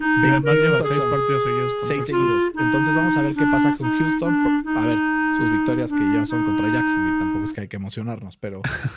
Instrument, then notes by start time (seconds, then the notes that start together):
clarinet
0.00 D#4
0.42 A#4
0.82 G#4
2.09 F4
2.53 D#4
3.33 D4
3.79 D#4
4.21 D4
4.62 D#4
5.87 D4
6.27 D#4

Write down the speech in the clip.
Y además 21 lleva seis touchdowns. partidos seguidos. con Seis seguidos. Entonces vamos a ver qué pasa con Houston. A ver, sus victorias que ya son contra Jacksonville. Tampoco es que hay que emocionarnos, pero